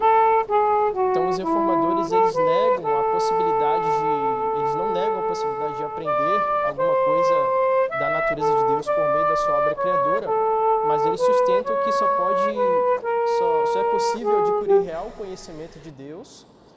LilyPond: \new Staff \with { instrumentName = "saxophone" } { \time 4/4 \tempo 4 = 129 a'4 gis'4 fis'4 e'4~ | e'8 a'8 b'4 a'2~ | a'1~ | a'4 d''4. c''4.~ |
c''4 e''4 a'4 d''4~ | d''4 cis''4 a'2 | b'4 cis''2 b'4 | ais'2~ ais'8 gis'4 g'8 | }